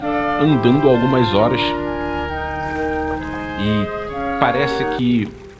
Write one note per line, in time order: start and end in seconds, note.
0.00 0.45 D4
0.00 0.46 A4
0.00 0.48 D5
0.00 0.46 F5
0.45 0.91 E4
0.45 0.93 G4
0.45 1.36 C5
0.45 0.91 G5
0.92 1.37 F4
0.92 2.30 F4
0.92 1.35 A5
1.35 2.29 D4
1.35 3.18 A#4
1.35 1.81 A#5
1.84 2.28 G#5
2.28 2.73 D#4
2.28 3.64 D#4
2.28 3.19 G5
2.73 3.18 D#3
3.19 4.09 G#3
3.19 4.08 C5
3.19 3.63 G#5
3.63 4.54 G#4
3.63 4.09 D#5
4.08 4.53 C#4
4.08 4.99 C#5
4.08 4.57 F5
4.53 4.98 A#3
4.53 4.77 C#4
4.53 4.99 F#5
4.77 4.99 D#4